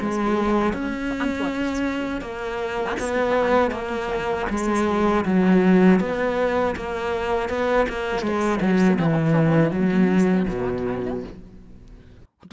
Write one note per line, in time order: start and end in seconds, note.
0.00 0.73 G#3
0.73 2.21 C#4
2.21 2.96 A#3
2.99 3.71 B3
3.71 4.46 A#3
4.49 5.24 G#3
5.25 6.00 F#3
6.00 6.75 B3
6.76 7.49 A#3
7.49 7.86 B3
7.88 8.22 A#3
8.22 8.59 G#3
8.60 8.98 F#3
8.99 9.71 E3
9.71 10.46 F#3
10.48 11.23 B2